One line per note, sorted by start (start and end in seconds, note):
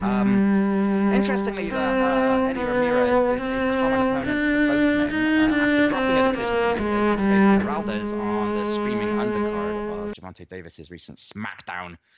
0.00 1.69 G3
1.70 2.54 C4
2.55 3.38 B3
3.38 4.23 C4
4.24 5.09 D4
5.09 5.49 D#4
5.49 5.92 D4
5.92 6.34 C4
6.34 6.76 A#3
6.78 7.18 G#3
7.18 7.60 G3
7.61 10.13 G#3